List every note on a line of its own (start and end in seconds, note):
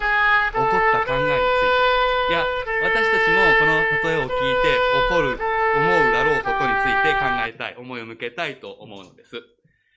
0.00 0.51 G#4
0.54 1.06 A4
1.06 2.65 B4
2.65 4.26 A4
4.29 5.36 B4
5.39 6.43 A4
6.43 7.48 G4